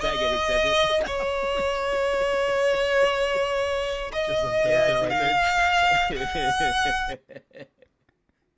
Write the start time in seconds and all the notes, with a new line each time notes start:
0.00 D#5
1.06 C#5
4.12 D#5
5.09 F5
6.16 F#5